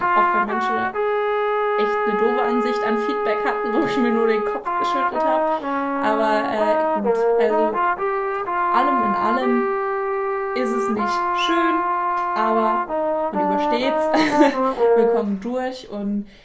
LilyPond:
\new Staff \with { instrumentName = "trombone" } { \time 4/4 \tempo 4 = 126 f'4 fis'4 gis'2~ | gis'1~ | gis'4.~ gis'16 f'4 dis'4 cis'16~ | cis'4.~ cis'16 dis'4 ais4 dis'16~ |
dis'16 f'8 g'4 f'2 g'16~ | g'2. f'4~ | f'2. dis'4 | d'4 dis'4 d'8 c'8 ais4 | }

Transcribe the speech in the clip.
auch wenn manche echt eine doofe Ansicht an Feedback hatten, wo ich mir nur den Kopf geschüttelt habe. Aber äh, gut, also allem in allem ist es nicht schön, aber man übersteht's. wir kommen durch und